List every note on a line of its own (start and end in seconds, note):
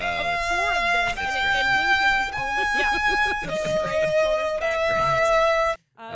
0.00 1.15 F5
1.16 2.31 G5
2.32 3.47 G#5
3.48 4.60 D#5
4.60 5.76 E5